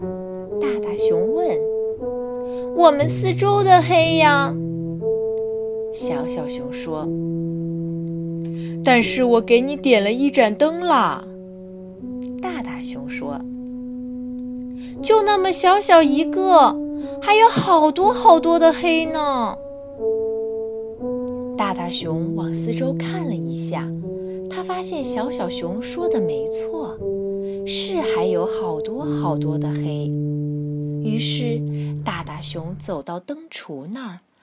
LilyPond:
\new Staff \with { instrumentName = "tuba" } { \time 4/4 \tempo 4 = 60 fis8 gis8 a4 b4 b,4 | e4 a4 b4 e4~ | e4 fis2. | b2. cis'4 |
d'4 cis'4 b4 cis'4 | a4 b4 e2 | fis4 b4 a4 g4 | a4 d2. | }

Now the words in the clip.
大大熊问：“我们四周的黑呀。”小小熊说：“但是我给你点了一盏灯啦。”大大熊说：“就那么小小一个，还有好多好多的黑呢。”大大熊往四周看了一下，他发现小小熊说的没错，是还有好多好多的黑。于是，大大熊走到灯橱那儿，